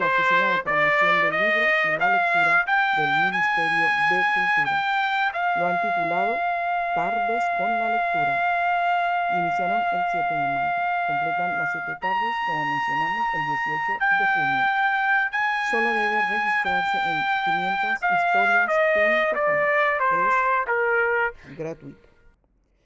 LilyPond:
\new Staff \with { instrumentName = "trumpet" } { \time 4/4 \tempo 4 = 90 c''4 d''4 dis''4 f''4 | g''4 gis''2 g''4 | f''1~ | f''1~ |
f''2 ais''2~ | ais''4 g''2 gis''4~ | gis''4 g''2 f''4 | dis''4 d''4 c''4 ais'4 | }